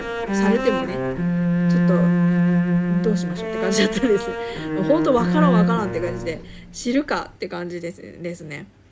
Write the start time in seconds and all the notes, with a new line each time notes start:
0.00 A#3
0.28 G3
0.56 C4
0.86 C3
1.17 F3
3.36 A3
3.95 A#3
4.57 D#3
5.18 F3
5.76 A#2